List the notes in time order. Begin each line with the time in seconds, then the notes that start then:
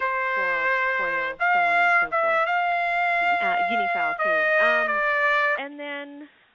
0.00 C5
1.39 F5
2.11 E5
2.45 F5
4.18 D#5
4.87 D5